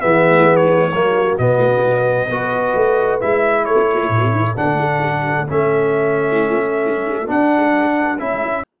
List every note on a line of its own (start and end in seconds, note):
0.00 0.93 E3
0.00 0.91 B3
0.00 0.91 G#4
0.00 0.56 E5
0.56 1.35 C#5
0.93 1.38 F#3
0.93 1.39 A#3
0.93 2.29 F#4
1.38 2.28 B2
1.38 2.30 B3
1.38 3.19 D#5
2.28 2.74 B3
2.28 3.21 F#4
2.28 3.64 B4
2.75 3.20 A3
3.20 3.66 G#3
3.20 4.56 E4
3.20 3.65 E5
3.64 4.09 A3
3.64 8.64 A4
3.64 4.55 C#5
4.09 4.55 A2
4.56 5.47 D3
4.56 5.47 D4
4.56 5.48 F#5
5.48 7.29 A3
5.48 7.26 C#4
5.48 7.30 E5
7.26 8.17 D4
7.26 8.20 D4
7.26 8.18 F#5
8.18 8.64 C#4
8.18 8.64 E4
8.18 8.64 E5